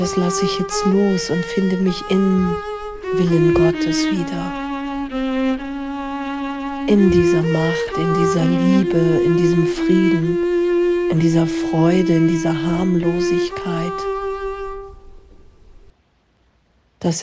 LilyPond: \new Staff \with { instrumentName = "viola" } { \time 4/4 \tempo 4 = 129 g'4. gis'8 ais'2 | gis'2~ gis'8 fis'8 f'4 | dis'4 cis'2 c'4 | cis'2. f'4 |
ais'4 g'4 c'4 f'4~ | f'4 e'4 f'2 | e'1 | f'4 g'2. | }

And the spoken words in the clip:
das lasse ich jetzt los und finde mich im Willen Gottes wieder in dieser Macht, in dieser Liebe, in diesem Frieden, in dieser Freude, in dieser Harmlosigkeit. Das